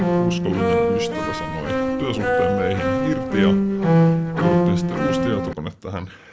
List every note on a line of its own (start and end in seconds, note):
0.00 0.55 F3
0.56 1.11 A#3
1.11 1.64 D#4
1.64 2.19 C4
2.21 2.76 B3
2.77 3.30 C4
3.30 3.83 G3
3.83 4.38 E3
4.41 4.96 F3
4.97 5.52 C4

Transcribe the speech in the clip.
uskollinen ystävä sanoi työsuhteen meihin irti ja jouduttiin sitten uusi tietokone tähän